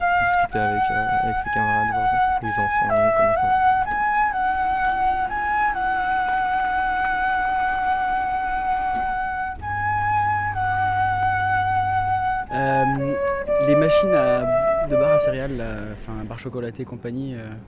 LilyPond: \new Staff \with { instrumentName = "flute" } { \time 4/4 \tempo 4 = 125 f''4 fis''2 gis''4 | fis''4 gis''4 e''4 fis''4 | gis''4 fis''2 gis''4 | fis''1~ |
fis''1 | gis''2 fis''2~ | fis''2 gis''4 cis''4 | d''2 e''4 d''4 | }